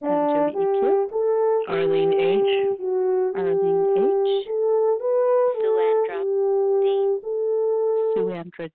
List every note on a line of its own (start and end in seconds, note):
0.01 0.53 D4
0.53 1.08 G4
1.11 1.67 A4
1.68 2.79 G4
2.79 3.33 F#4
3.33 4.44 G4
4.46 5.00 A4
5.00 5.54 B4
5.54 6.10 A4
6.10 7.21 G4
7.23 8.34 A4